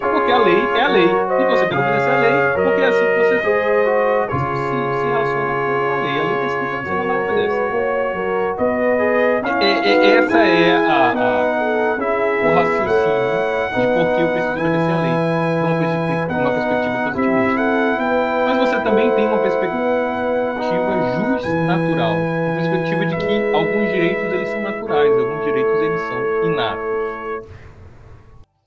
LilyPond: <<
  \new Staff \with { instrumentName = "trumpet" } { \time 4/4 \tempo 4 = 70 cis''4. dis''8 f''4 dis''4~ | dis''4 cis''2.~ | cis''2 dis''4 f''4 | gis''4 fis''4 e''4 fis''4~ |
fis''4 gis''2 fis''4 | e''8 fis''8 g''4 fis''2~ | fis''4 gis''2 e''4~ | e''4 cis''2. | }
  \new Staff \with { instrumentName = "horn" } { \time 4/4 gis'4 ais'8 c''8 cis''4.~ cis''16 ais'16 | c''4 gis'2. | ais'8. b'16 cis''8 ais'8 b'4 e'8 fis'8 | gis'8. ais'16 b'8 a'8 gis'4 cis''4 |
b'1 | g'8 a'8 b'4 c''4 b'4~ | b'1~ | b'4 a'2. | }
  \new Staff \with { instrumentName = "trombone" } { \time 4/4 f'4 fis'4 gis'4 ais'4 | gis'8 fis'8 f'2. | fis'2~ fis'8 gis'8 cis'8 b8 | e'4 dis'4 e'2 |
dis'4 e'2 dis'4 | e'1 | dis'4 e'2.~ | e'1 | }
  \new Staff \with { instrumentName = "tuba" } { \time 4/4 cis'4 fis4 cis4 fis4 | gis4 cis2. | fis8 gis8 ais8 fis8 b4 cis'8 dis'8 | e'4 b4 cis'8 b8 a4 |
b4 e2 b4 | c'4 b4 a4 b4~ | b4 e2 gis4~ | gis4 a2. | }
>>